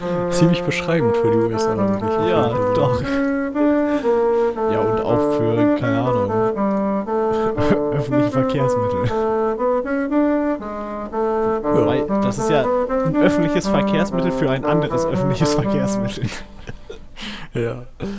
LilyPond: \new Staff \with { instrumentName = "bassoon" } { \time 4/4 \tempo 4 = 119 f2 ais4 a8 g8 | a4 b4 cis'4 d'4 | ais4 a4 d4 d'8 cis'8 | b8 a8 g4 a4 d4 |
d'8 c'8 b4 a4 b8 cis'8 | d'4 gis4 a4 d4 | g8 a8 b8 c'8 d'4 g4 | c4 d8 e8 fis8 d8 g4 | }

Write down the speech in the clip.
ziemlich beschreibend für die USA, würde ich auf Ja, jeden Fall doch. sagen. Ja, und auch für, keine Ahnung, öffentliche Verkehrsmittel. Wo- Ja. Wobei, das ist ja ein öffentliches Verkehrsmittel für ein anderes öffentliches Verkehrsmittel. Ja,